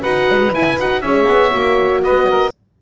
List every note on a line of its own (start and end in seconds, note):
0.00 0.54 D#4
0.00 0.52 F#4
0.00 1.00 B4
0.00 0.52 F#5
0.53 0.78 E4
0.53 0.79 G#5
0.78 1.02 D#4
0.78 1.04 F#4
0.78 1.01 F#5
1.00 1.27 C#4
1.00 1.51 G#4
1.00 2.00 C#5
1.00 2.01 E5
1.28 1.53 B3
1.51 2.04 A#3
1.51 2.51 F#4
2.02 2.51 B3
2.02 2.27 B4
2.02 2.51 D#5
2.28 2.51 A#4